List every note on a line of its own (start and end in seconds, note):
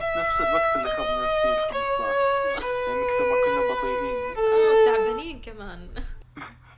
0.00 0.84 E5
0.84 1.71 D#5
1.72 2.59 C#5
2.60 4.34 B4
4.34 5.21 A4